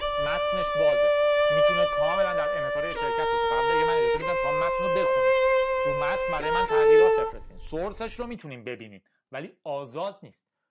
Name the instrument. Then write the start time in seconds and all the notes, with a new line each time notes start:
violin
0.00 D5
2.95 A#4
4.20 C5
6.41 A#4
6.68 A4